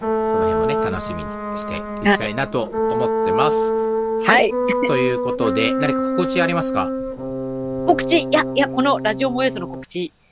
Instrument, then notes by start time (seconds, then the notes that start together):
bassoon
0.01 A3
0.90 G#3
2.71 A3
4.48 B3
5.36 C4
7.16 C3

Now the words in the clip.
その辺もね、楽しみにしていきたいなと思ってます。はい。ということで、 何か心地ありますか？告知、いや、いや、このラジオもよその告知